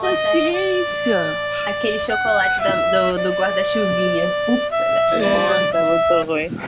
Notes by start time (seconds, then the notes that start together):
0.02 D#5
0.52 D5
2.08 F#5
2.59 E5
3.15 D5
4.71 E5
5.20 D5
5.72 E5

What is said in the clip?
consciência. Aquele chocolate da- do, do guarda-chuvinha. Puta, velho. Nossa, é muito ruim.